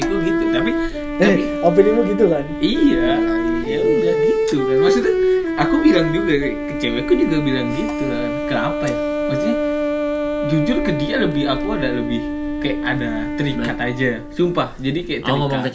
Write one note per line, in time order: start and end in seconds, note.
0.00 0.91 E4
0.92 2.73 D4
2.73 3.64 E4
3.64 4.55 A4
4.55 5.01 G4
5.01 5.44 F#4
5.44 6.35 E4
6.40 14.58 D4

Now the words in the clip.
ku gitu. Tapi tapi Eh, opinimu gitu kan? iya. Iya. ya udah gitu kan. Maksudnya aku bilang juga ke cewekku juga bilang gitu kan. Kenapa ya? Maksudnya jujur ke dia lebih aku ada lebih kayak ada terikat aja. Sumpah jadi kayak oh ngomong ke terikat